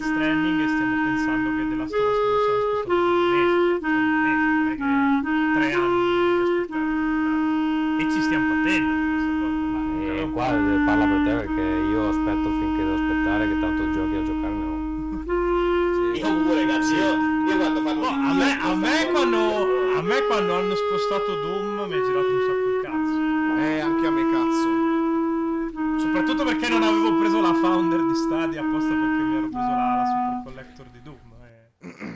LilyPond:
\new Staff \with { instrumentName = "clarinet" } { \time 4/4 \tempo 4 = 63 dis'2 gis'4 f'4 | dis'4 cis'8 dis'8 f'4 dis'4~ | dis'2. d'4 | dis'1 |
f'4 dis'2 cis'8 dis'8 | f'8 fis'8 gis'2 fis'4 | dis'4 e'2 dis'4 | e'2 dis'4 b4 | }